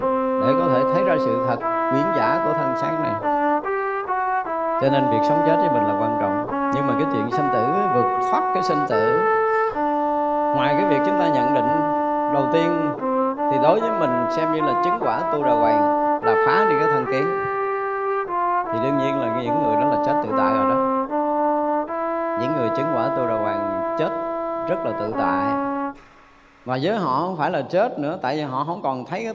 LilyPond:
\new Staff \with { instrumentName = "trombone" } { \time 4/4 \tempo 4 = 74 c'2 e'2 | d'8 g'8 fis'8 e'8 d'2 | cis'4 fis'2 a'4 | d'1 |
c'8 d'8 e'4 f'8 e'8 d'4 | a'4 g'4. f'8 e'4 | d'4 c'4 d'4 e'4~ | e'2. cis'4 | }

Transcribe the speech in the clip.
để có thể thấy ra sự thật quyển giả của thân xác này. Cho nên việc sống chết với mình là quan trọng nhưng mà cái chuyện sinh tử, vượt thoát cái sinh tử, ngoài cái việc chúng ta nhận định đầu tiên, thì đối với mình xem như là chứng quả tu đà hoàng là phá đi cái thân kiến. Thì đương nhiên là những người đó là chết tự tại rồi đó. Những người chứng quả tu đà hoàng chết rất là tự tại. Mà với họ không phải là chết nữa, tại vì họ không còn thấy cái